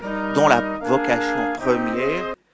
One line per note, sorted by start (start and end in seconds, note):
0.00 0.79 G3
0.00 0.80 D#4
0.00 0.78 A#4
0.00 0.80 D#5
0.79 1.57 A#3
0.79 1.57 D4
0.79 1.60 G#4
0.79 1.58 F5
1.57 2.34 C4
1.57 1.94 D#4
1.57 1.96 G4
1.57 2.34 D#5
1.94 2.33 G#4
1.94 2.34 C5